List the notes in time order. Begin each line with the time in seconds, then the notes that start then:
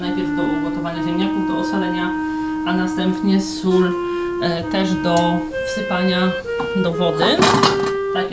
0.00 D4
0.90 D#4
3.67 F4
4.59 D#4
5.50 C5
6.44 A#4
6.90 G#4
7.38 G4